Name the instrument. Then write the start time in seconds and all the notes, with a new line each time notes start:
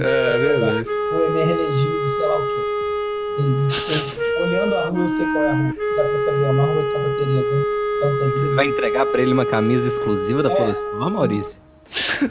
clarinet
0.00 A#4
0.85 G#4
4.16 A#4
4.91 D#4
5.76 G#4